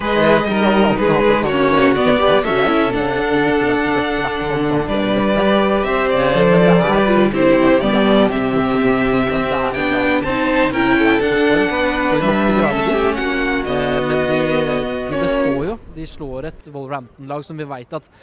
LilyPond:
<<
  \new Staff \with { instrumentName = "violin" } { \time 4/4 \tempo 4 = 123 dis''2 b'4 cis''4 | d''4 e''4 fis''2~ | fis''2 d''2 | e''8 d''2~ d''8 c''4 |
d''4 e''2. | g''4 a''4 g''4 fis''4~ | fis''4 e''2 fis''4 | dis''2. cis''4 | }
  \new Staff \with { instrumentName = "violin" } { \time 4/4 b'4 ais'4 gis'4 fis'4~ | fis'8 b'8 a'2.~ | a'2 b'2 | c''2 b'4 g'4~ |
g'1~ | g'4 c''4 ais'8 a'4. | b'2 a'8 g'8 fis'4~ | fis'1 | }
  \new Staff \with { instrumentName = "viola" } { \time 4/4 gis'4 dis'2 cis'4 | b8 g'8 fis'8 e'8 d'2~ | d'2. g'4~ | g'4 a'4 g'8 f'8 e'4 |
b4 c'2. | d'4 dis'4 e'4 d'4~ | d'2 cis'2 | b2. cis'4 | }
  \new Staff \with { instrumentName = "cello" } { \time 4/4 gis4 g4 gis4 ais4 | b4 cis'4 d'2~ | d'4 d4 g2 | c'4 f4 g4 c'4 |
g4 c2 c'4 | b4 c'4 cis'4 d'4 | b4 g4 a4 ais4 | b2. ais4 | }
>>